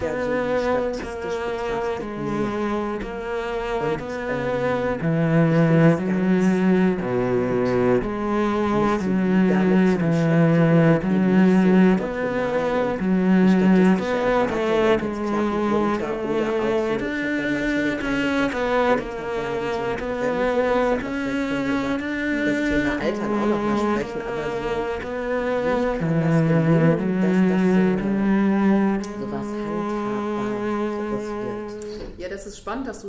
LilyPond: \new Staff \with { instrumentName = "cello" } { \time 4/4 \tempo 4 = 60 b4 ais4 gis4 ais4 | b4 e4 fis4 b,4 | gis4 fis4 e4 fis4 | b4 fis4 b8 a8 gis4 |
a4 d'4 cis'8 b8 ais4 | b4 cis'4 d'4 gis4 | ais4 b4 e4 fis4 | g4 gis2. | }